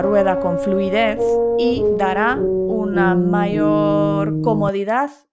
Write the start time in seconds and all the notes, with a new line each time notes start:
0.00 C#4
1.17 A#3
1.76 G#3
2.36 F#3
2.92 F3
3.50 D#3